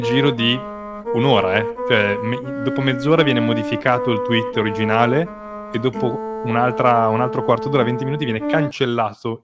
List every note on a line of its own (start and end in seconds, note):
0.00 0.35 A#3
0.36 1.04 G#3
1.04 1.73 A#3
1.74 2.42 B3
2.42 3.11 C#4
3.14 3.83 D4
3.83 4.52 B3
4.52 5.22 A3
5.24 5.92 G#3
5.92 8.36 A3
8.38 8.71 D4